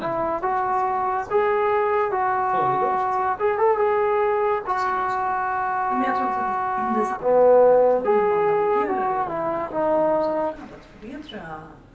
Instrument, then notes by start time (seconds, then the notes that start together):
trombone
0.00 E4
0.41 F#4
1.30 G#4
2.11 F#4
3.39 G#4
3.58 A4
3.77 G#4
4.66 F#4
7.21 B3
8.04 G#4
8.88 F#4
9.28 E4
9.70 D#4